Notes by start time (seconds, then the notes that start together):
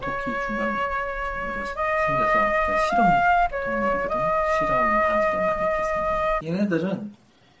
0.01 C#5
1.75 D#5
2.89 F5
3.51 C#5
4.08 D#5